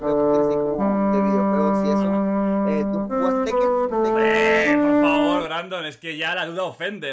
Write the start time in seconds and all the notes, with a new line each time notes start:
0.00 D3
0.77 G3
3.08 C4
3.49 B3
3.90 A3
4.63 D4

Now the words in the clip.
Veo que tienes ahí como de videojuegos y eso. Eh, ¿Jugaste Tekken? Hombre, por favor, Brandon, es que ya la duda ofende.